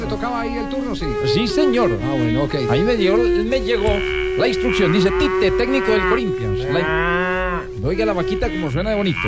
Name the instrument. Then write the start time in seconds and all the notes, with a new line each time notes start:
viola
0.01 C#4
1.00 G#4
1.49 F#4
1.75 F4
1.98 D#4
2.48 G#4
2.97 F4
3.46 F#4
7.93 E4
8.15 F#4
8.44 D#4